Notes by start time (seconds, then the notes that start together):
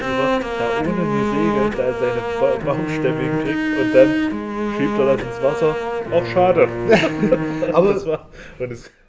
0.00 C4
0.41 A#3
0.85 G#3
1.74 A#3
2.62 D#3
3.45 D#4
4.31 G#3
5.21 A#3
6.06 A#2
6.96 D#3